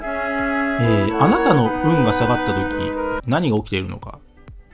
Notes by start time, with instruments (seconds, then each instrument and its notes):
0.00 clarinet C#4, bassoon C#4, oboe G#4, flute E5
0.82 bassoon B3, clarinet E4
1.08 bassoon A3, oboe C#5, flute F#5
1.33 bassoon A#3
1.61 bassoon B3, clarinet D#4, oboe B4
2.69 bassoon G#3, flute B4
2.96 oboe A#4